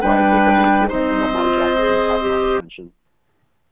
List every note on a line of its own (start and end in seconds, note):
0.00 0.90 G3
0.00 0.87 D4
0.00 0.87 B4
0.00 0.88 G5
0.87 2.60 C4
0.87 1.31 D#4
0.87 2.60 C5
0.87 2.60 D#5
1.33 1.76 F4
1.77 2.20 G#4
2.20 2.60 G4